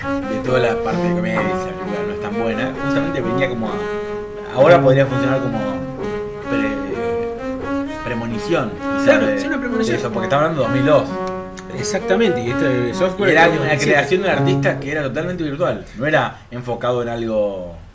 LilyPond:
\new Staff \with { instrumentName = "double bass" } { \time 4/4 \tempo 4 = 130 cis'8 c'8 ais4 f4 fis4 | gis4 ais8 c'8 cis'4 fis4 | gis2 cis4 cis'4 | c'4 gis4 cis'4 ais4 |
c'8 cis'8 dis'4 gis4 cis'4~ | cis'4 a8 gis8 fis4 cis'4 | fis4. gis8 ais8 b8 cis'4 | fis4 gis2 cis4 | }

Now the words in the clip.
de toda la parte de comedia, si la película no es tan buena, justamente venía como a. Ahora podría funcionar como pre, premonición, quizás. Claro, de, una premonición. de eso, porque estamos hablando de 2002. Exactamente, y este Y software. era una 2007. creación de un artista que era totalmente virtual, no era enfocado en algo.